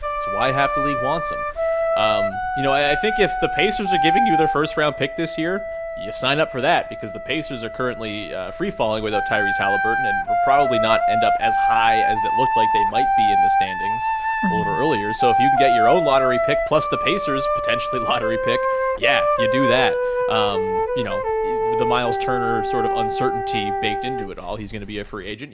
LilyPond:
\new Staff \with { instrumentName = "flute" } { \time 4/4 \tempo 4 = 79 d''2 e''4 fis''4~ | fis''4 g''4 e''2~ | e''1 | g''4. f''8 e''8 f''8 g''4 |
a''4 g''4 a''2 | g''8 f''8 e''4 d''2 | c''4 d''8 c''8 b'4 a'8 b'16 c''16 | a'4 g'2. | }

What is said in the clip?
It's why half the league wants him. Um, you know, I, I think if the Pacers are giving you their first round pick this year, you sign up for that because the Pacers are currently uh, free falling without Tyrese Halliburton and will probably not end up as high as it looked like they might be in the standings a little earlier. So if you can get your own lottery pick plus the Pacers potentially lottery pick, yeah, you do that. Um, you know, the Myles Turner sort of uncertainty baked into it all. He's going to be a free agent.